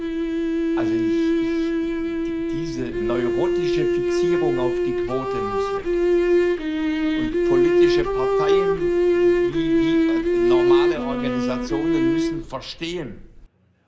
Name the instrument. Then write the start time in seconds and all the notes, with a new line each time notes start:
viola
0.00 E4
2.92 F4
5.08 G4
5.84 F4
6.58 D#4
7.32 F4
8.04 G4
8.78 F4
9.53 E4
10.24 F4
10.95 B3
11.69 E4